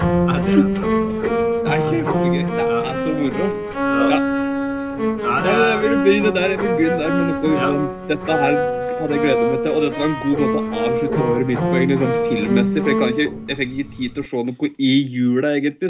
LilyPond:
\new Staff \with { instrumentName = "double bass" } { \time 4/4 \tempo 4 = 145 f4 g4 a4 ais4 | dis4 f4 ais4 c'4 | gis4 cis'2. | a8 gis8 fis4 cis'4 fis8 gis8 |
ais8 b8 cis'4 fis2 | b2 ais2 | dis'4 a4 ais4 dis4 | f4 ais4 g4 a4 | }